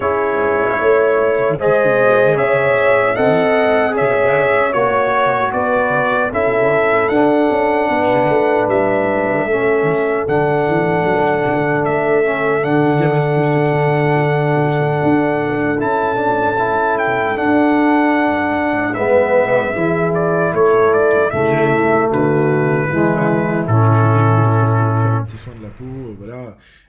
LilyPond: <<
  \new Staff \with { instrumentName = "trumpet" } { \time 4/4 \tempo 4 = 76 cis''2 dis''4 e''4 | fis''4 e''4 cis''4 d''4 | e''4 fis''2 e''4~ | e''4 fis''2 e''4 |
fis''1 | a''4. g''8 fis''2 | e''4. d''8 cis''8 d''8 e''4 | b'2 a'2 | }
  \new Staff \with { instrumentName = "horn" } { \time 4/4 gis'4 cis''4 c''4 cis''4 | dis''4 cis''2 b'4 | a'2 b'2 | a'1~ |
a'1~ | a'1 | b'4 gis'4 a'4 e'4 | fis'4 e'2. | }
  \new Staff \with { instrumentName = "trombone" } { \time 4/4 e'2 gis'2 | a'4 gis'4 fis'2 | e'4 d'2. | cis'4 d'2~ d'8 cis'8 |
d'1 | e'8 d'8 e'4 d'2 | b4 e'2 a4~ | a4 gis4 cis'2 | }
  \new Staff \with { instrumentName = "tuba" } { \time 4/4 cis'4 a4 gis4 cis'4 | c'4 cis'4 ais4 b4 | cis'4 d'8 cis'8 b8 a8 g4 | a4 d8 e8 fis8 d8 a4 |
d2. d'4 | cis'2 d'2 | gis4 e4 a4 cis4 | d4 e4 a,2 | }
>>